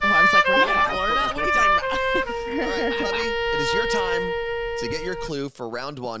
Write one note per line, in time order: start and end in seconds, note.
0.00 0.44 D5
0.44 0.66 C5
0.66 0.88 D5
0.88 1.33 D#5
1.37 1.81 D5
1.81 2.25 C5
2.25 5.30 A#4